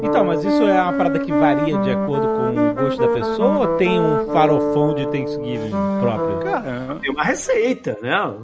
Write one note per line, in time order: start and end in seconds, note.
0.00 0.42 D3
0.42 0.84 D4
0.84 1.26 C#4
1.28 1.70 D4
1.70 2.10 G3
2.10 2.53 A3
2.54 2.74 D4
2.75 2.96 C4
2.97 3.18 A#3
3.19 3.38 A3
3.38 3.60 G3
3.60 3.81 E3
3.83 4.25 A3
4.25 5.70 D3
5.70 6.12 G3
6.14 6.56 E3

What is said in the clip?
Então, mas isso é uma parada que varia de acordo com o gosto da pessoa ou tem um farofão de Thanksgiving próprio? Cara, Tem uma receita, né?